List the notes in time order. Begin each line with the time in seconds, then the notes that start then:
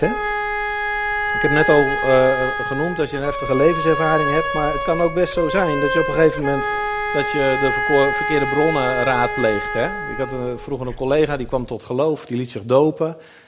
0.00 G#4
3.22 C#5
5.35 C5
6.42 G#4